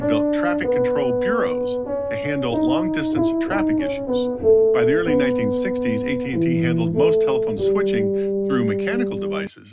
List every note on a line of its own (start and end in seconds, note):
0.00 0.62 D4
0.62 1.85 B3
1.85 2.48 C#4
2.52 3.16 D#4
3.16 3.47 E4
3.51 3.78 D#4
3.78 4.07 C#4
4.07 4.39 B3
4.42 5.05 A3
5.05 6.32 B3
6.33 6.94 E3
6.94 7.57 A3
7.58 9.47 G3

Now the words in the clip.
built traffic control bureaus to handle long-distance traffic issues. By the early 1960s, AT&T handled most telephone switching through mechanical devices